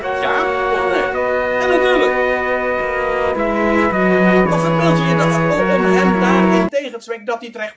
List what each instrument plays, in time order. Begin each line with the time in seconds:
0.00 cello A#3 F#4, saxophone C#5, trumpet F#5
1.12 cello B3, saxophone B4, trumpet D#5
2.79 cello A#3
3.34 cello G#3 E4, trumpet E5
3.89 cello F#3 F#4, trumpet D#5
4.45 cello E3 G#4, trumpet C#5
5.55 cello F#3 F#4, saxophone A#4
6.12 cello E4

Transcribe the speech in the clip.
Ja of nee? Ja, natuurlijk. Wat verbeeld je je o- om hem daarin tegen te spreken dat hij het recht